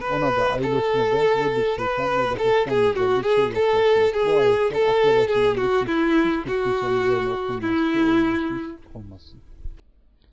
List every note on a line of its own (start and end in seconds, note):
0.00 0.58 B4
0.62 1.77 A4
1.77 2.36 B4
2.38 2.67 A4
2.69 2.96 G#4
2.96 3.22 F#4
3.22 3.51 G#4
3.54 4.13 A4
4.13 4.71 G#4
4.74 5.28 A4
5.28 5.57 G#4
5.57 5.86 F#4
5.86 6.44 E4
6.47 7.60 F#4
7.60 8.77 E4